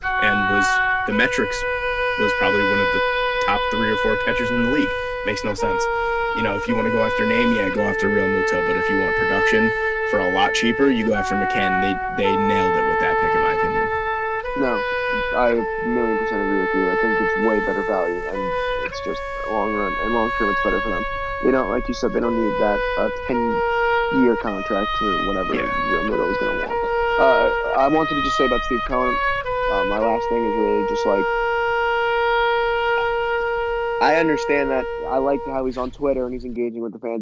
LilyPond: \new Staff \with { instrumentName = "oboe" } { \time 4/4 \tempo 4 = 54 fis'4 b'2.~ | b'4 ais'4 b'4 a'4~ | a'2 fis'4 a'4~ | a'4 b'4 a'2~ |
a'8 b'8 cis''2. | b'4 ais'4 dis''4 cis''8 b'8 | ais'4 dis''4 cis''8 b'8 ais'4~ | ais'1 | }